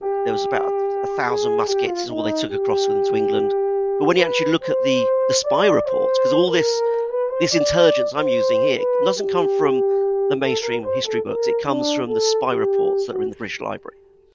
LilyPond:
\new Staff \with { instrumentName = "horn" } { \time 4/4 \tempo 4 = 144 g'2. gis'4 | g'8 f'8 dis'4 g'2~ | g'2 b'4 c''4~ | c''4 d''4 c''4. ais'8~ |
ais'4 b'8 c''8 d''4. c''8~ | c''4 b'4 g'2~ | g'4 a'8 ais'8 c''8 a'8 ais'4 | d'4 a'4 g'4. fis'8 | }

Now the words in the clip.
there was about a thousand muskets is all they took across with them England. But when you actually look at the the spy reports, because all this this intelligence I'm using here doesn't come from the mainstream history books. It comes from the spy reports that are in the British Library,